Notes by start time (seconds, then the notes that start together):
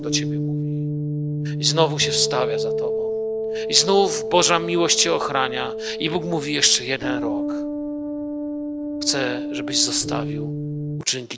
0.00 D3
1.99 A3
7.00 D4
10.03 D3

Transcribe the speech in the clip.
do Ciebie mówi. I znowu się wstawia za Tobą. I znów Boża miłość cię ochrania. I Bóg mówi jeszcze jeden rok. Chcę, żebyś zostawił uczynki